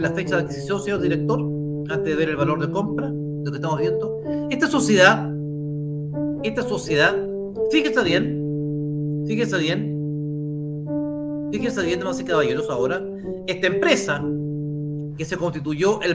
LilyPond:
\new Staff \with { instrumentName = "tuba" } { \time 4/4 \tempo 4 = 127 e8 d8 cis4 d2 | g8 fis8 e4 d2 | a4 d'4 d2~ | d4 d'8 cis'8 b8 a8 g4 |
a4 d2.~ | d2. d'4~ | d'8 c'8 b8 c'8 a4 g4 | fis4 g4 d2 | }